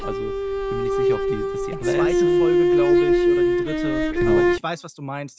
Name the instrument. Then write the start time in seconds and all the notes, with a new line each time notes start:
viola
0.00 G4
1.81 F4
3.66 D#4
4.15 F4